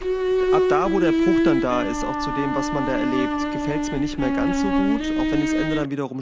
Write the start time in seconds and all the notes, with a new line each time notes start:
0.01 F#4
0.84 E4
1.69 D4
4.18 C#4
5.00 D#4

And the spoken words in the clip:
ab da, wo der Bruch dann da ist, auch zu dem, was man da erlebt, gefällt es mir nicht mehr ganz so gut, auch wenn ich das Ende dann wiederum